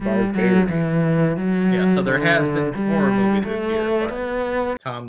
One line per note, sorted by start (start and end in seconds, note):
0.01 0.34 G3
0.34 0.68 F#3
0.69 1.36 E3
1.36 2.05 F#3
2.05 2.73 D3
2.75 3.43 G3
3.43 4.09 A3
4.09 4.77 B3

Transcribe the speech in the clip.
Barbarian. Yeah, so there has been horror movies this year, but Tom